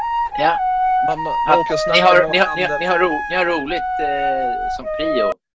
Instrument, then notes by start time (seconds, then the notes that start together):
flute
0.00 A#5
0.31 G#5
0.57 F#5
1.16 A#5
1.69 D#5
2.26 G#5
3.67 F#5
4.82 D#5